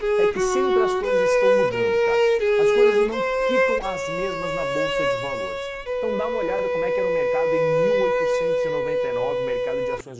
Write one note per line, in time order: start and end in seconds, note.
0.00 0.34 G#4
0.35 1.03 F#4
1.03 1.71 B4
1.71 2.39 A#4
2.39 3.08 G#4
3.11 3.80 C5
3.82 5.85 C#5
5.85 9.99 B4